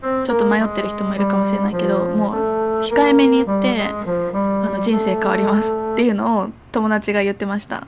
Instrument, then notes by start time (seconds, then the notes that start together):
bassoon
0.02 C4
0.28 A#3
0.59 G#3
1.16 G3
1.71 F3
2.31 A3
2.89 A#3
3.46 G3
3.76 G#3
4.05 F3
4.32 G3
4.91 A3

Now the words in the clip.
ちょっと迷ってる人もいるかもしれないけどもう控えめに言ってあの人生変わりますっていうのを友達が言ってました。